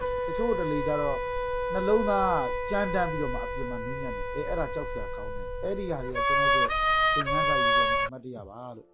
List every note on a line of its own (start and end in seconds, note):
0.00 6.11 B4
6.14 6.68 C#5
6.68 7.24 D#5
7.25 8.08 C#5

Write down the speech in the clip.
တချို့တလေကြတော့နှလုံးသားကြမ်းတမ်းပြီးတော့မှအပြင်မှာနူးညံ့တယ်အဲအဲ့ဒါကြောက်စရာကောင်းတယ်အဲ့ဒီဟာတွေကကျွန်တော်တို့သင်ခန်းစာယူစရာနဲ့အမှတ်တရပါလို့